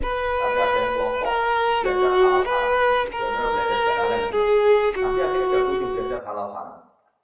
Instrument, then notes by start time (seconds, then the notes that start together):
violin
0.02 B4
1.24 A#4
1.84 F#4
2.45 B4
3.12 A#4
4.31 G#4
4.95 F#4